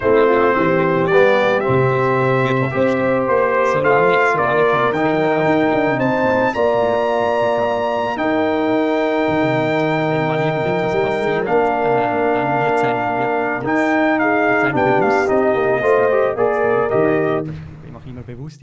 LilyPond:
<<
  \new Staff \with { instrumentName = "trumpet" } { \time 4/4 \tempo 4 = 110 c''2 d''4 e''4~ | e''2 c''4 f''4 | d''4 g''2 a''4 | ais''2. g''4~ |
g''1~ | g''4 f''2.~ | f''4 g''4 f''4 g''8 f''8 | dis''2 d''4 dis''4 | }
  \new Staff \with { instrumentName = "horn" } { \time 4/4 e'8 f'8 g'2.~ | g'4 c''2. | ais'2. c''4 | d''2. ais'4~ |
ais'1~ | ais'1~ | ais'2 gis'4 g'4~ | g'4 c''4 ais'2 | }
  \new Staff \with { instrumentName = "trombone" } { \time 4/4 c'2 b4 c'4~ | c'4 g'2 f'4~ | f'4 dis'2. | f'2. dis'4~ |
dis'1~ | dis'4 d'2.~ | d'4 dis'2 d'4 | dis'4 f'8 g'8 gis'4 g'4 | }
  \new Staff \with { instrumentName = "tuba" } { \time 4/4 a4 e4 g4 c4~ | c4 c'4 ais4 a4 | ais4 dis4 dis'8 d'8 c'4 | ais2. dis'4~ |
dis'4 dis2~ dis8 f8 | g8 gis8 ais2.~ | ais4 dis'2 b4 | c'8 ais8 a4 ais4 dis4 | }
>>